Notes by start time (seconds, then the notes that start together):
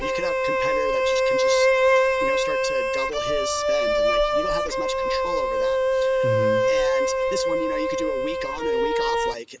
0.00 C5
3.12 D5
4.70 C5
8.57 A#4